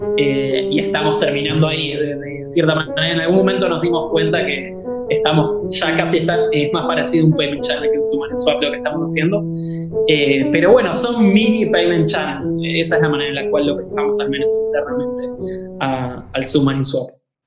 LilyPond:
\new Staff \with { instrumentName = "tuba" } { \time 4/4 \tempo 4 = 121 gis4 g4 gis4 cis4~ | cis4.~ cis16 cis'4 b4 ais16~ | ais16 gis8 fis4 b8 a8 gis8 fis8 e16~ | e8. a4 b4 cis'8 b8 a16~ |
a8. b4~ b16 e2 | a4 d'8 cis'8 b8 ais8 b8 a8 | gis8 fis8 e4 a4 gis8 fis8 | gis4 a4 b4 fis4 | }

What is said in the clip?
eh, y estamos terminando ahí de, cierta manera. En algún momento nos dimos cuenta que estamos ya casi está, es más parecido a un payment channel que un Summary Swap lo que estamos haciendo. Eh, pero bueno, son mini payment channels. Esa es la manera en la cual lo pensamos al menos internamente al Submarine Swap.